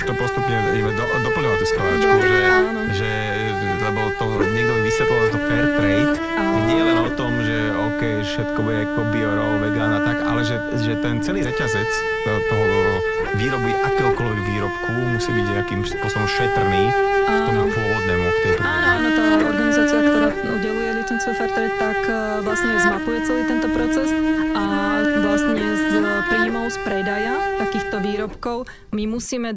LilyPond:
\new Staff \with { instrumentName = "cello" } { \time 4/4 \tempo 4 = 68 g'4 a'4 g'8 fis'8 g'4~ | g'4 a'4 d'4 e'4 | d'1~ | d'4 a'2 g'4 |
f'2 g'2 | a'4 f'8 dis'8 d'4 g'4~ | g'4. f'8 dis'2 | d'4 dis'8 f'8 g'2 | }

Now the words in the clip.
to postupne ideme do, doplňovať tú do že, že, lebo to niekto mi vysvetlil to fair trade, áno. nie len o tom, že OK, všetko bude ako biorol, vegán a tak, ale že, že ten celý reťazec toho výroby akéhokoľvek výrobku musí byť nejakým spôsobom šetrný k tomu pôvodnému, k tej prírode. Áno, áno, tá organizácia, ktorá udeluje licenciu Fairtrade, tak e, vlastne zmapuje celý tento proces a vlastne z príjmov z predaja takýchto výrobkov my musíme